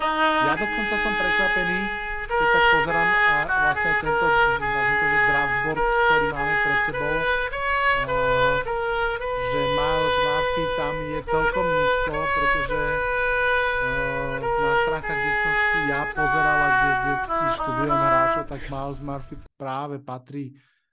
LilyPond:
\new Staff \with { instrumentName = "oboe" } { \time 4/4 \tempo 4 = 104 dis'4 gis'2. | ais'4 gis'4 fis'8 gis'8 ais'4 | gis'2 ais'4 gis'4 | b'4 cis''4 b'4 ais'4 |
b'2.~ b'8 ais'8 | b'4 cis''4 b'2~ | b'4 ais'4 gis'2 | fis'2 e'8 dis'8 e'4 | }